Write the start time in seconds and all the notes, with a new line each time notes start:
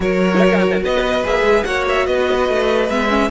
0.00 F#3 F#4 A#4 C#5
0.83 B3 B4 D#5
1.23 A#3 G#4 E5
1.42 G#3
1.64 A#3 F#4 C#5 F#5
1.88 E5
2.06 B3 B4 D#5
2.48 A3
2.89 G#3 B3 E5
3.09 C#4